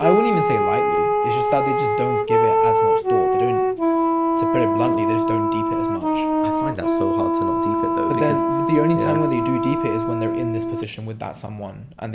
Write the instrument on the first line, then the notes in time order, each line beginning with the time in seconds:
saxophone
0.01 G#4
2.26 A4
3.01 F#4
3.74 E4
5.99 D#4
6.76 E4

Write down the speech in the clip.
I wouldn't even say lightly. It's just that they just don't give it as much thought. They don't. To put it bluntly, they just don't deep it as much. I find that so hard to not deep it though. But because, then the only time yeah. when they do deep it is when they're in this position with that someone and